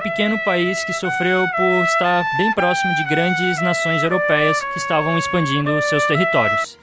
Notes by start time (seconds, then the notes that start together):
0.00 E5
1.03 F#5
1.53 E5
2.04 A5
2.58 G5
3.06 F#5
3.57 E5
4.10 D5
4.60 C#5
5.65 D5
6.14 E5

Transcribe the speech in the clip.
pequeno país que sofreu por estar bem próximo de grandes nações europeias que estavam expandindo seus territórios.